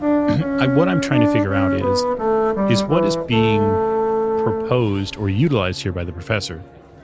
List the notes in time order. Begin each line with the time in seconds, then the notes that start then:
0.00 D4
0.38 C#4
1.10 D4
1.48 C#4
1.79 B3
2.18 A3
2.55 G3
2.87 E3
3.30 A3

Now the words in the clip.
I, what I'm trying to figure out is is what is being proposed or utilized here by the professor.